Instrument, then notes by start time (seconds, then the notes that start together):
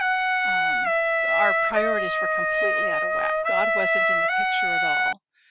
trumpet
0.00 F#5
0.85 E5
1.73 D#5
3.44 E5
4.29 F#5